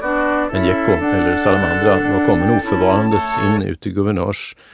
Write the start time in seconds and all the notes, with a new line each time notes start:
0.00 B3 D4 F#4 D5
0.47 C#4 E4 A4 E5
0.98 D4 F#5
1.52 D3
2.01 D4
2.38 G5
2.62 C#4 E4 A5
3.09 A3 A4 C#5